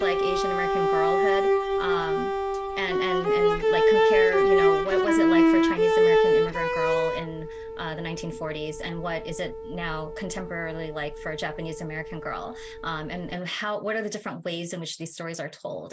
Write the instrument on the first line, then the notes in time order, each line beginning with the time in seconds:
violin
0.00 G4
2.88 F#4
3.24 G#4
3.61 A4
4.32 G4
4.90 F#4
5.06 E4
5.76 A4
6.53 B4
7.24 A4